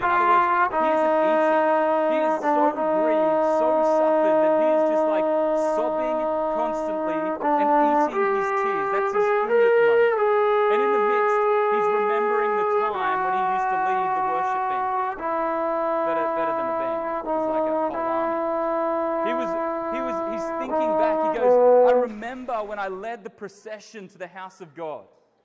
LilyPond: \new Staff \with { instrumentName = "trombone" } { \time 4/4 \tempo 4 = 87 f'4 dis'2~ dis'8 d'8 | dis'1~ | dis'2~ dis'8. d'4 g'16~ | g'4~ g'16 gis'8 ais'4 gis'4~ gis'16~ |
gis'2~ gis'8. fis'4~ fis'16~ | fis'2 e'2~ | e'4 dis'4 e'2~ | e'2 dis'4 b4 | }